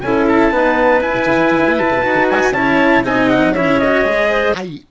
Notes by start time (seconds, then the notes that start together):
0.00 C#4 E4 A4 G#5
0.28 A5
0.51 B3 D#4 B4
1.00 E4 G#5
1.78 A5
2.02 D#4 F#4
2.29 G#5
2.51 C#4 E4 C#5 A5
3.03 C4 D#4 D#5 G#5
3.29 F#5
3.54 C#4 E4 C#5 E5
3.79 F#4 D#5
4.04 G#3 G#4
4.29 C5